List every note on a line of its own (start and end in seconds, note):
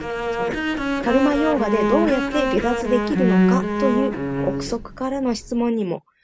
0.00 0.52 A#3
0.54 0.77 D#4
0.77 1.03 C#4
1.06 1.32 C4
1.32 1.56 A#3
1.56 2.08 G#3
2.10 2.31 C#4
2.31 2.57 C4
2.61 2.84 A#3
2.84 3.10 G#3
3.15 3.61 F#3
3.61 4.12 G#3
4.15 4.67 C#3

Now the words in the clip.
すいません。カルマヨーガでどうやって下脱できるのかという憶測からの質問にも、